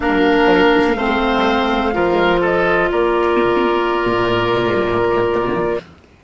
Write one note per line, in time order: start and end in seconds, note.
0.00 0.95 A#3
0.00 0.96 D4
0.00 0.97 A#4
0.00 2.39 F5
0.95 1.92 A3
0.95 1.92 C4
0.95 1.94 C5
1.92 2.91 F3
1.92 5.79 F4
1.92 2.40 A#4
2.40 2.89 A4
2.40 2.91 D#5
2.91 5.80 A#3
2.91 5.80 A#4
2.91 5.80 D5